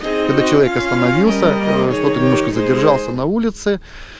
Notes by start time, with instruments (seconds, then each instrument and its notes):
0.00 cello C4, viola D#4, violin G#4 D#5
0.30 violin F#4
0.61 viola C#4, cello C#4, violin F4 F5
1.23 cello G3, violin A#4 D#5
1.58 viola A#3
1.87 cello D#3, viola D#4, violin G#4 C#5
2.19 violin G4
2.52 cello G#3, violin G#4 C5